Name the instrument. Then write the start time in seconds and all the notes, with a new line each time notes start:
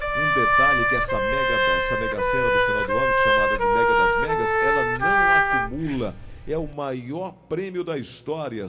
oboe
0.00 D5
1.07 C5
2.17 B4
2.88 C5
3.59 A#4
4.27 A4
4.99 G4